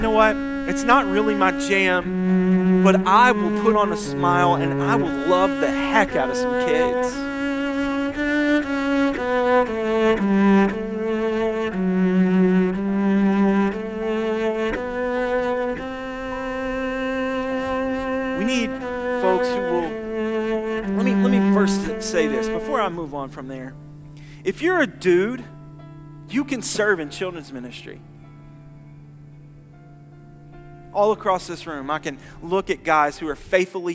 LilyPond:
\new Staff \with { instrumentName = "cello" } { \time 4/4 \tempo 4 = 59 cis'2 fis4 gis4 | cis4 cis'4 b4 cis'4 | d'8 cis'8 b8 a8 g8 a4 fis8~ | fis8 g4 a4 b4 c'8~ |
c'2~ c'8 b4 a8~ | a8 g4 a4 d4.~ | d1~ | d1 | }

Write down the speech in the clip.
know what? It's not really my jam, but I will put on a smile and I will love the heck out of some kids. We need folks who will let me let me first say this before I move on from there. If you're a dude, you can serve in children's ministry all across this room, I can look at guys who are faithfully